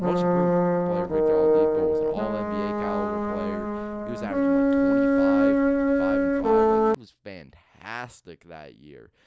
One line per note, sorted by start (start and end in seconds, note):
0.00 1.07 F3
1.08 2.15 D#3
2.15 4.29 G#3
4.29 6.43 C#4
6.43 6.94 A3